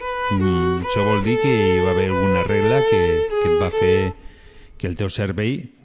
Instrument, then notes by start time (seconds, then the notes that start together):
violin
0.00 B4
0.39 F#4
0.82 B4
1.25 A4
2.08 B4
2.48 A4
3.29 G#4
3.71 A4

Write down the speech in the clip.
Mm, això vol dir que hi va haver alguna regla que, que et va fer que el teu cervell